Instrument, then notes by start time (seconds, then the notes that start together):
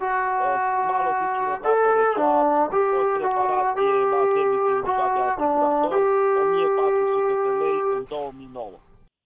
trombone
0.00 F#4
1.64 A4
2.16 D4
2.72 G4
3.22 F#4
3.76 G4
4.85 F#4
5.38 D4
5.91 G4